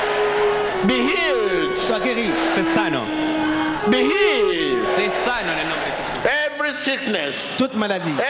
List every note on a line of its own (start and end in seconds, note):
0.00 0.72 G#4
0.72 2.24 F#4
2.25 3.01 E4
3.04 3.80 D#4
3.80 4.56 G#4
4.57 5.33 F#4